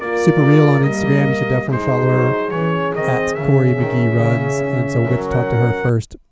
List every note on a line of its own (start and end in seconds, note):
0.00 0.41 A#3
0.00 0.83 F4
0.00 1.68 A#4
0.00 0.83 D5
0.41 0.83 G#3
0.83 1.67 G3
0.83 1.67 A#3
0.83 1.68 D#5
1.67 2.10 G#3
1.67 2.51 D#4
1.67 5.06 G#4
1.67 2.50 C5
2.10 2.51 F#3
2.50 2.93 E3
2.50 2.96 C#4
2.50 2.92 C#5
2.95 3.37 D#3
2.95 3.38 C4
2.95 3.34 D#5
3.34 3.79 C#3
3.34 5.89 C#4
3.34 5.24 E5
3.80 4.21 D#3
4.21 5.06 C#3
5.06 5.89 F#3
5.06 5.89 A#4
5.30 5.89 F#5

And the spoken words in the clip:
super real on Instagram. You should definitely follow her at Cory McGee Runs. And so we'll get to talk to her first.